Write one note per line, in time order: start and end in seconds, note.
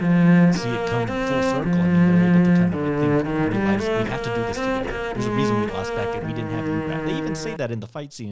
0.00 0.54 F3
0.56 1.07 A#3
1.07 1.61 C4
1.64 2.72 F3
2.72 3.25 D3
3.25 3.52 D#3
3.52 3.79 G3
3.79 4.06 A3
4.08 4.56 A#3
4.56 4.83 C4
4.90 5.15 A#3
5.15 5.69 G#3
5.69 6.22 A#3
6.22 7.57 D#3